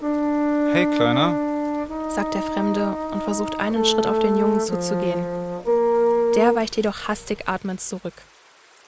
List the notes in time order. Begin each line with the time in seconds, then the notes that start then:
0.00 D4
1.87 D#4
3.73 A3
4.67 F3
5.64 A#3